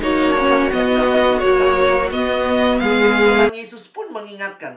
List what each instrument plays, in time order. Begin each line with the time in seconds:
0.00 cello A#3, viola D#4, violin F#4 C#5
0.38 viola C#4
0.70 viola B3, cello B3, violin D#5
1.39 viola F#3, cello A#3, violin C#5
2.10 cello B3, viola B3, violin D#5
2.78 cello G#3, violin G#4 F5